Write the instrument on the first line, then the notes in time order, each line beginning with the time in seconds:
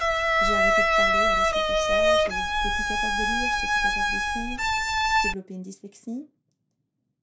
violin
0.00 E5
1.52 D#5
2.30 G#5
4.57 A5